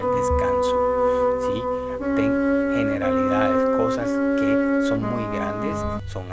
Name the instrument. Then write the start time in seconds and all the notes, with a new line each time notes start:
bassoon
0.00 B3
1.99 C#4
3.00 C4
3.99 C#4
5.00 G#3